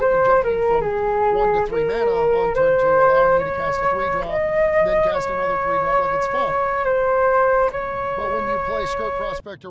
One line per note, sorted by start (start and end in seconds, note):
0.00 0.43 C5
0.43 0.81 A#4
0.81 1.66 G#4
1.71 2.55 A#4
2.55 3.39 C5
3.39 4.24 C#5
4.28 5.13 D#5
5.13 6.84 C#5
6.84 7.70 C5
7.71 9.40 C#5